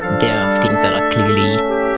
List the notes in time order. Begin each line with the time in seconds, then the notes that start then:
0.00 F3 D4 A4 F5
0.40 G3
0.66 A3 E5
1.34 C#4
1.69 G4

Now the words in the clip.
there are things that are clearly